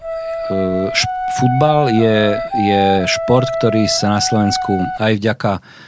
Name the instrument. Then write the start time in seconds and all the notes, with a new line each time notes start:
flute
0.00 E5
0.99 F#5
1.98 E5
2.50 G5
2.98 E5
3.98 F#5